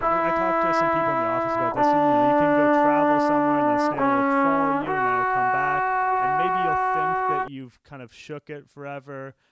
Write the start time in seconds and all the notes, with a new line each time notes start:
0.01 E4
1.76 D4
3.97 C#4
4.86 F#4